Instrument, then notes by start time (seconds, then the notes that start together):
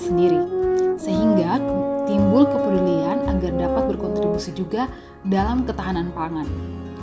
horn
0.00 F4
0.48 F#4
0.98 D#4
1.47 C#4
3.47 C4
3.94 G#3